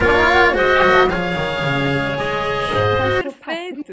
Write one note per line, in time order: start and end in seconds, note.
0.00 0.54 A#3
0.00 0.53 F4
0.00 0.52 A#4
0.00 0.56 C#5
0.53 0.81 G#3
0.53 1.07 F#4
0.53 1.07 C5
0.53 1.09 D#5
0.82 1.07 F#3
1.07 1.34 F3
1.07 2.99 G#4
1.07 2.72 C#5
1.07 2.17 F5
1.36 1.63 D#3
1.63 2.17 C#3
2.17 2.72 G#3
2.17 3.21 D#5
2.72 3.21 G#2
2.72 3.21 C5
3.00 3.21 F#4